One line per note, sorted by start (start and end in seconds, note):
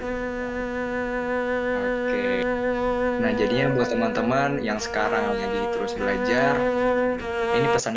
0.00 4.77 B3
4.77 5.97 A#3
5.99 7.19 B3
7.20 7.79 A#3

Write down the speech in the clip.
Ya, pasti gitu. Oke. Nah, jadinya buat teman-teman yang sekarang lagi terus belajar, ini pesan